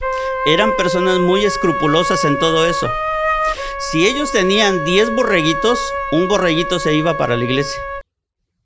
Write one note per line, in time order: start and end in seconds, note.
0.01 1.43 C5
1.43 2.83 C#5
2.83 3.55 D#5
3.56 8.01 C#5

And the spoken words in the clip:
eran personas muy escrupulosas en todo eso. Si ellos tenían 10 borreguitos, un borreguito se iba para la iglesia.